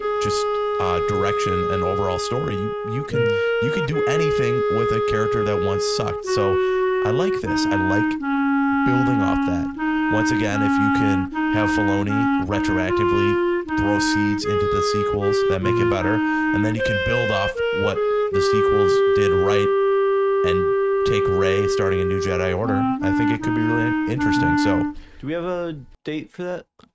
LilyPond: \new Staff \with { instrumentName = "clarinet" } { \time 4/4 \tempo 4 = 77 gis'1 | ais'4 gis'2. | fis'4. dis'4 cis'4.~ | cis'8 dis'4 cis'4 dis'4 cis'8 |
dis'8 f'4 dis'4 gis'4 g'8 | f'8 dis'4 c''4 ais'8 gis'8 g'8~ | g'1~ | g'4 c'8 d'8 dis'4 d'4 | }